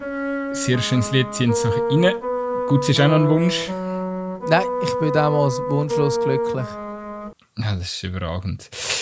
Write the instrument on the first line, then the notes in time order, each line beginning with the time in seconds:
bassoon
0.00 C#4
0.72 G#3
1.46 A#3
2.20 B3
2.93 E3
3.66 F#3
4.39 B3
5.87 A#3
6.57 G#3